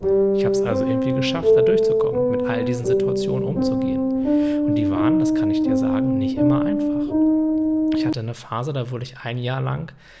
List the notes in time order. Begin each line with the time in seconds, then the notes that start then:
0.01 G3
0.69 C4
1.41 A3
2.12 B3
2.83 G3
3.55 C4
4.24 D4
4.95 D#4
5.64 C4
6.36 D4
7.10 D#4